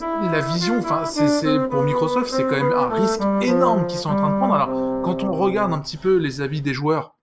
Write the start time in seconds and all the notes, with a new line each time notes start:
0.00 E4
0.60 F4
0.83 E4
1.15 D4
1.43 C4
1.69 B3
2.31 C4
2.58 B3
2.88 A3
3.19 G3
3.45 F3
4.08 G3
4.63 C3